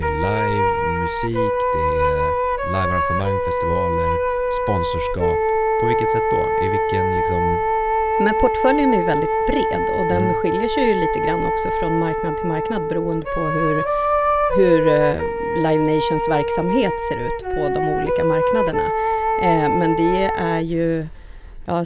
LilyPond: \new Staff \with { instrumentName = "flute" } { \time 4/4 \tempo 4 = 93 ais'2 b'2 | cis''4 b'2. | a'1~ | a'1~ |
a'1~ | a'8 cis''4 d''4 b'4 ais'8~ | ais'2. fis'4 | b'4 a'2. | }